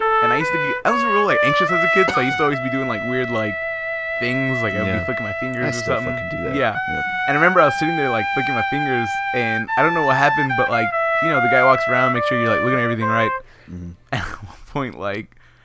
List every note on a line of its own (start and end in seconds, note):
0.00 0.39 A4
0.39 0.81 B4
0.85 1.27 C#5
1.28 1.68 D5
1.68 2.08 E5
2.08 2.50 F#5
2.51 6.71 E5
6.73 7.57 F#5
7.57 9.66 G5
9.67 10.48 A5
10.48 10.69 G5
10.72 10.92 F5
10.92 11.33 E5
11.33 11.73 F5
11.73 12.14 E5
12.14 12.98 D5
13.01 13.43 C5